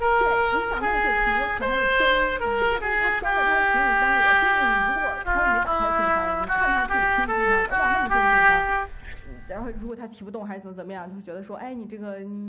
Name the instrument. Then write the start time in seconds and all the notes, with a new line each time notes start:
oboe
0.00 A#4
0.81 G#4
1.60 C5
2.39 A#4
2.80 G#4
3.24 G4
5.25 F4
5.65 E4
6.48 F#4
6.88 G4
7.27 A4
7.70 F#4
8.09 G4